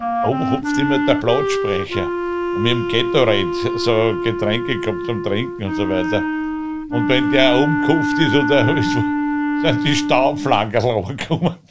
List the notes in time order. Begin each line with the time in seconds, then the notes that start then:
0.00 A#3
0.30 C4
0.61 D4
1.24 G4
1.89 F4
5.63 D#4
6.87 D4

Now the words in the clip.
oben hupft immer der Platzsprecher. Und wir haben Gatorade, so Getränke gehabt zum Trinken und so weiter. Und wenn der oben gehupft ist, oder ist, sind die Staubflanker gekommen.